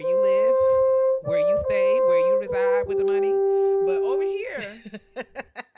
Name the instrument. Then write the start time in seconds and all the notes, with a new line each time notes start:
horn
0.00 C5
1.23 D5
1.63 C5
2.45 B4
2.86 G4